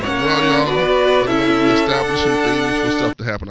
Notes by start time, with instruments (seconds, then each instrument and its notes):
0.00 cello A#3, viola C#4, violin C#5 F#5
0.64 cello B3, viola F#4, violin B4 D5
1.25 cello C#4, viola E4, violin A4 E5
1.86 viola D4, cello D4, violin F#5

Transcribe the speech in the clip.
Like, where are y'all that are going to be establishing things for stuff to happen?